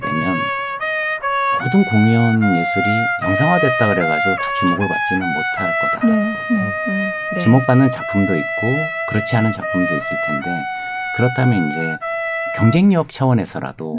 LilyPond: \new Staff \with { instrumentName = "trumpet" } { \time 4/4 \tempo 4 = 150 cis''2 dis''4 cis''4 | fis''2 f''2 | dis''2 f''4 cis''4 | gis''4 fis''4 e''4 dis''4~ |
dis''1 | e''1 | dis''4 e''4 fis''2~ | fis''2 e''2 | }